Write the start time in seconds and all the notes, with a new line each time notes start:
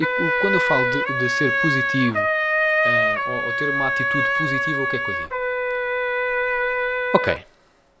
0.00 B4
1.05 C#5
2.14 D#5
3.16 C#5
5.30 B4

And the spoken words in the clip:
E quando eu falo de, de ser positivo uh, ou, ou, ter uma atitude positiva, o que é que eu digo? Ok.